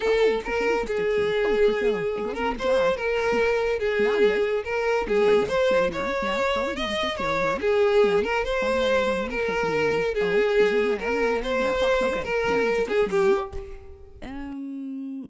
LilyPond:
\new Staff \with { instrumentName = "violin" } { \time 4/4 \tempo 4 = 142 a'4 ais'4 gis'2~ | gis'4. ais'8 c''4 ais'4~ | ais'4 gis'2 ais'4 | gis'4 c''4 cis''2 |
dis''4 cis''4 gis'4. ais'8 | c''2 ais'2 | gis'2 ais'4 c''4~ | c''4 ais'4. gis'8 g'4 | }